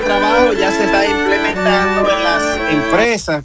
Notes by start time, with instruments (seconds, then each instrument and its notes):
0.00 cello B3 D4, flute B4, violin G5
0.52 cello C#4 E4, flute A4, violin A5
1.04 cello D4, violin F#5
1.26 cello E4, violin G5
1.53 cello F#3 F#4, flute D5, violin A5
1.79 cello G3
2.03 cello E4, violin G5
2.10 cello A3
2.31 cello D4
2.57 cello E4, flute C#5